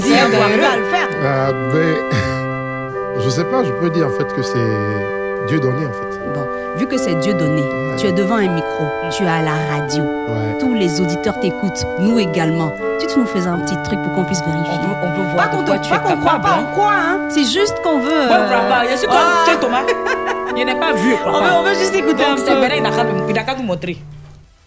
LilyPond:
<<
  \new Staff \with { instrumentName = "trumpet" } { \time 4/4 \tempo 4 = 82 d''2 e''2 | d''1~ | d''4. e''2 g''8~ | g''4. fis''2~ fis''8~ |
fis''8 e''2 fis''4.~ | fis''1 | e''4 d''2 cis''4 | d''4 e''2 d''4 | }
  \new Staff \with { instrumentName = "horn" } { \time 4/4 b'2 c''2 | b'1~ | b'8 d''4 c''2 a'8~ | a'2.~ a'8 b'8~ |
b'4. a'2~ a'8~ | a'1 | ais'4 b'2 fis'4~ | fis'4 b'4 a'8 g'8 fis'4 | }
  \new Staff \with { instrumentName = "trombone" } { \time 4/4 g'1~ | g'1~ | g'2.~ g'8 e'8~ | e'4. d'2~ d'8~ |
d'4. cis'4 d'4.~ | d'1 | e'4 fis'4 e'2 | d'2 cis'4 a4 | }
  \new Staff \with { instrumentName = "tuba" } { \time 4/4 g2 c'4 c4 | g1~ | g8 b4 c'2 cis'8~ | cis'4. d'2 b8~ |
b8 g4 a4 d4.~ | d2 d'2 | cis'4 b4 gis4 ais4 | b8 a8 g4 a4 d4 | }
>>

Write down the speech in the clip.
dit, hein, pour arriver à le faire. Ah, ben, je sais pas, je peux dire en fait que c'est Dieu donné en fait. Bon, vu que c'est Dieu donné, Ouais. tu es devant un micro, tu es à la radio, Ouais. tous les auditeurs t'écoutent, nous également. Tu tu nous fais un petit truc pour qu'on puisse vérifier. On veut, on veut voir pas de qu'on quoi te- tu pas es qu'on croit capable. pas, hein. on croit, hein. C'est juste qu'on veut. Euh, crois pas. Je suis comme tu sais, Thomas. Je n'ai pas vu, quoi. On veut- on veut juste écouter un Donc, c'est peu. Bénin, il n'a qu'à nous- montrer.